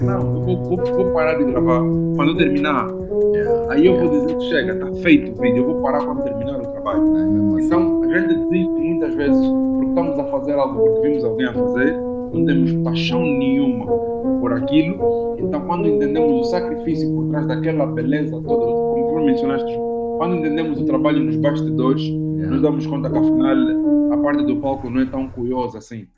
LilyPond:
\new Staff \with { instrumentName = "tuba" } { \time 4/4 \tempo 4 = 78 b,4 b4 e4 fis4 | gis8 ais8 b4 fis4 b4 | cis'4 dis'4 e'2 | c'4 cis'4 a4 b4 |
e4 b4 ais8 c'8 cis'8 ais8 | fis8 gis8 ais4 dis2 | ais2. dis4~ | dis2 dis'4 d'4 | }